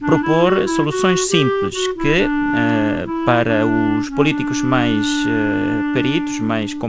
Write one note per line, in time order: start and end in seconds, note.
0.01 0.22 D4
0.22 0.44 E4
0.44 0.65 F#4
0.65 0.86 E4
0.87 1.28 F#4
1.28 1.70 G4
1.71 1.93 F#4
1.95 2.16 E4
2.16 3.02 D4
3.03 3.44 E4
3.44 4.08 D4
4.08 4.28 C#4
4.28 6.85 D4